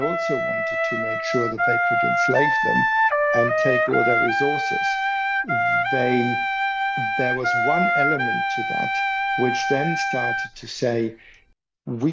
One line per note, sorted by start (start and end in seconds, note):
0.00 1.56 E5
1.57 2.34 F5
2.34 3.11 A5
3.11 3.48 D5
3.48 3.87 D#5
3.92 4.28 F5
4.28 5.45 G5
5.48 5.84 F5
5.84 7.40 G5
7.43 8.18 F5
8.18 10.52 G5